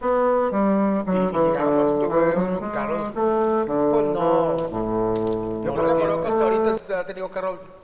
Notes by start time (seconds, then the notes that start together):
0.01 B3
0.51 G3
1.06 F#3
1.31 E3
1.57 D3
2.09 E3
2.35 F#3
2.60 G#3
3.14 A3
3.66 D3
4.16 E3
4.70 A2
5.74 E3
6.26 A3